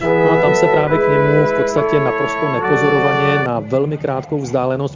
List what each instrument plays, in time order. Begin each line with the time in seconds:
0.00 tuba E3, trombone B3, horn G#4, trumpet E5
0.41 tuba F#3, horn A4
0.86 tuba G#3, trombone E4, trumpet B4, horn B4
1.73 tuba A3, horn A4, trumpet C#5
2.59 tuba F#3, trombone F#4, trumpet D5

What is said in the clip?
no a tam se právě k němu v podstatě naprosto nepozorovaně na velmi krátkou vzdálenost